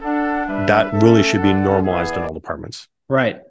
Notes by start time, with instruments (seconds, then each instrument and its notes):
0.00 clarinet D4, bassoon D4, oboe A4, flute F#5
0.47 bassoon G3, oboe B4, flute E5
0.91 bassoon A3, clarinet C#4, oboe A4
1.36 bassoon D3, clarinet D4, flute F#5
1.62 clarinet C#4
1.82 bassoon E3, clarinet B3, oboe G#4, flute E5
2.11 flute D5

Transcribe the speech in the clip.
that really should be normalized in all departments right.